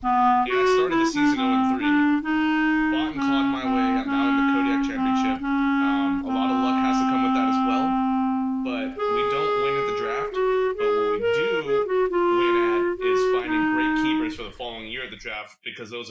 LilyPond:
\new Staff \with { instrumentName = "clarinet" } { \time 4/4 \tempo 4 = 134 b4 fis'4 e'8 d'8 c'4 | d'4 dis'2 cis'4 | c'4 cis'2 c'4 | cis'2 c'2~ |
c'1 | gis'2. fis'4 | gis'4 ais'4 gis'8 fis'8 f'4~ | f'4 fis'4 dis'2 | }